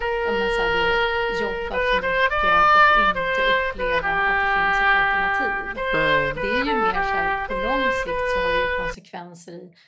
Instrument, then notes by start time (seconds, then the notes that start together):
oboe
0.00 A#4
1.73 B4
2.02 C5
2.30 D5
3.14 C5
3.78 B4
4.01 G4
5.76 C5
6.36 B4
6.66 A4
6.94 G4
7.48 C5
8.06 B4